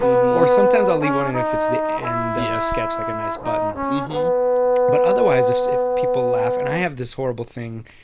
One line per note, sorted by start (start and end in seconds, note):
0.00 1.00 B3
1.00 1.33 C#4
1.33 2.01 D#4
2.03 3.40 E4
3.43 3.75 D#4
3.75 4.09 C#4
4.12 6.83 B3